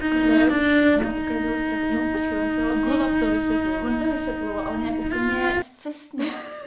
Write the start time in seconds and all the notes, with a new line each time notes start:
0.00 D#4
0.49 D4
1.03 D#4
5.10 F4